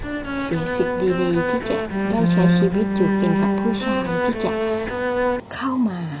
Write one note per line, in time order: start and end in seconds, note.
0.02 0.25 D4
0.25 0.52 C#4
0.53 1.07 B3
1.08 1.34 C4
1.34 1.61 B3
1.62 1.89 A3
1.90 2.17 G3
2.18 2.72 F3
2.72 3.80 G3
3.80 4.05 C4
4.05 4.32 B3
4.33 4.87 A3
4.89 5.40 B3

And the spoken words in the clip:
เสียสิทธิ์ดีๆ ที่จะได้ใช้ชีวิตอยู่กินกับผู้ชายที่จะเข้ามา